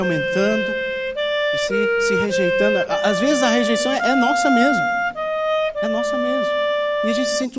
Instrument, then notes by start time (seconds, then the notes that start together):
clarinet
0.01 C5
1.15 D5
1.69 A#4
2.29 C5
2.88 D5
3.98 F5
5.14 D#5
5.74 D5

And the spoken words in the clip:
aumentando e se, se rejeitando. Às vezes a rejeição é, é nossa mesmo, é nossa mesmo. E a gente se sente